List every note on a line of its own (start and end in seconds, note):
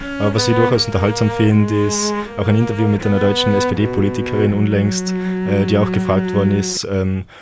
0.00 0.35 C#4
0.35 0.73 B3
0.75 1.50 A#3
1.51 2.25 G#3
2.25 3.00 A#3
3.02 3.74 B3
3.74 4.49 B2
4.50 6.75 F#3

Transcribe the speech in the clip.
Aber was ich durchaus unterhaltsam finde, ist auch ein Interview mit einer deutschen SPD-Politikerin unlängst, äh, die auch gefragt worden ist, ähm,